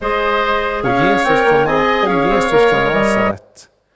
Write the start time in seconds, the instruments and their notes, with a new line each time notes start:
0.00 bassoon G#3, clarinet G#4, oboe C5, flute D#5
0.83 bassoon C#4, oboe C#5, flute F5
1.24 bassoon C4, clarinet A#4, flute G5
1.45 bassoon A#3
1.65 bassoon C4, clarinet G#4, oboe D#5, flute G#5
2.06 bassoon C#4, oboe C#5, flute F5
2.29 bassoon C4
2.48 bassoon A#3, clarinet A#4
2.71 bassoon G#3
2.91 bassoon G3, flute D#5